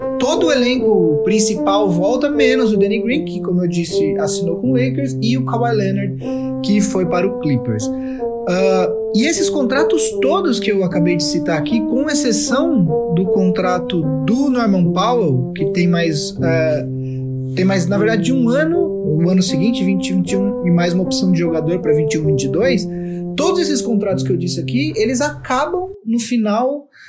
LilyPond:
\new Staff \with { instrumentName = "tuba" } { \time 4/4 \tempo 4 = 77 c'8 b8 a4 d'4 a8 g8 | f4 g4 c2 | c'4 b4 c'8 ais8 a4 | g8 a8 g4 d'4 dis'8 d'8 |
c'8 ais8 a8 b8 c'4 f4 | g4 c2 e4 | g4 c'4 b4 c'8 b8 | a8 g8 f4 g4 c4 | }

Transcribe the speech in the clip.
todo o elenco principal volta, menos o Danny Green, que, como eu disse, assinou com o Lakers, e o Kawhi Leonard, que foi para o Clippers. Uh, e esses contratos todos que eu acabei de citar aqui, com exceção do contrato do Norman Powell, que tem mais. Uh, tem mais, na verdade, de um ano, o ano seguinte, 2021, e mais uma opção de jogador para 21, 22. Todos esses contratos que eu disse aqui, eles acabam no final